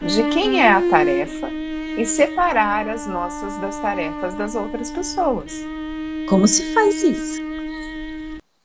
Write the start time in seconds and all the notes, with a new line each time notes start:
0.01 D4
0.41 C4
0.61 F4
1.25 D#4
2.53 D4
5.45 D#4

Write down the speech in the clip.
de quem é a tarefa e separar as nossas das tarefas das outras pessoas. Como se faz isso?